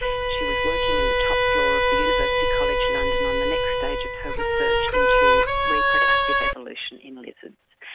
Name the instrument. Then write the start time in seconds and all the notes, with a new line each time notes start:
oboe
0.00 B4
4.37 A#4
4.92 B4
5.46 C#5